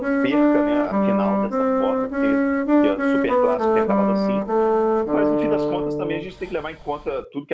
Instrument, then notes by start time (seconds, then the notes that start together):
bassoon
0.00 C#4
0.29 D4
0.90 G3
1.50 C4
2.10 C#4
2.66 D4
2.96 C#4
3.27 B3
3.58 A3
3.86 G3
4.46 A3
5.05 D3